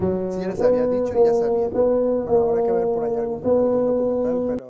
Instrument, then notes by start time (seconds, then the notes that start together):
tuba
0.00 F#3
0.59 B3
1.14 A#3
1.74 B3
2.28 A#3
3.44 B3